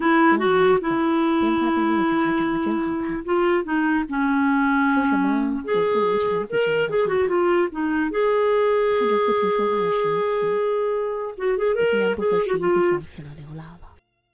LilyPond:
\new Staff \with { instrumentName = "clarinet" } { \time 4/4 \tempo 4 = 148 e'4 fis'4 e'2~ | e'1 | f'4 dis'4 cis'2~ | cis'2 gis'2 |
ais'4 gis'8 fis'8 f'4 dis'4 | gis'1~ | gis'1 | fis'8 gis'8 ais'4 gis'8. fis'16 f'4 | }